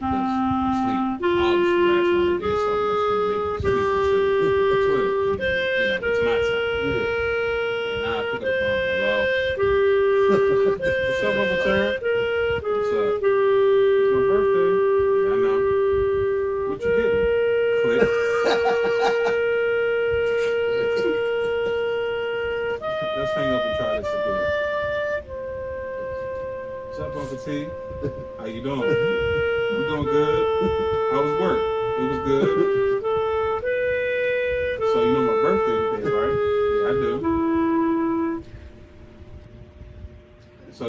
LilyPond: \new Staff \with { instrumentName = "clarinet" } { \time 4/4 \tempo 4 = 50 c'4 f'4 gis'4 g'4~ | g'8 c''8 ais'2 c''4 | g'4 c''4 ais'8 gis'8 g'4~ | g'2 ais'2~ |
ais'2. dis''4 | d''4 c''2. | ais'4 a'2 g'8 a'8 | b'4 a'4 gis'4 e'4 | }